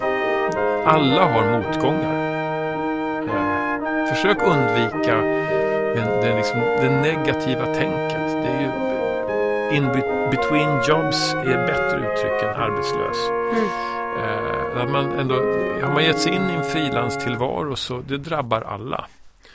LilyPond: <<
  \new Staff \with { instrumentName = "trumpet" } { \time 4/4 \tempo 4 = 110 dis''4 f''2 g''4~ | g''2 gis''4 g''4 | f''4 dis''2 f''4~ | f''4 g''2.~ |
g''4 gis''4 f''2 | fis''4 f''4 dis''4 cis''4~ | cis''1 | dis''4 f''2. | }
  \new Staff \with { instrumentName = "horn" } { \time 4/4 g'4 c''8 gis'8 ais'2~ | ais'1 | gis'4 g'4 ais'4 c''4 | ais'1 |
c''2 gis'4 cis''4~ | cis''8 c''8 cis''4 c''4 gis'4 | ais'2. f'4 | gis'1 | }
  \new Staff \with { instrumentName = "trombone" } { \time 4/4 dis'2 d'4 dis'4~ | dis'2 f'4 dis'4 | d'4 dis'2. | d'4 dis'2.~ |
dis'2 cis'8 dis'8 f'4 | fis'4 gis'4. fis'8 f'4~ | f'2. cis'4 | c'4 cis'2. | }
  \new Staff \with { instrumentName = "tuba" } { \time 4/4 c'8 ais8 gis8 f8 ais4 dis4~ | dis4 dis'4 d'4 dis'4 | ais4 dis4 g4 gis4 | ais4 dis2 dis'8 d'8 |
c'8 ais8 gis4 cis'8 c'8 ais4 | dis4 f8 fis8 gis4 cis4 | ais1 | gis8 fis8 f8 dis8 cis2 | }
>>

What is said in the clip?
alla har motgångar. Eh, försök undvika den, den, liksom, det negativa tänket. Det är ju eh, in be- between jobs är bättre uttryck än arbetslös. Mm. Eh, att man ändå, har man gett sig in i en frilanstillvaro så det drabbar alla.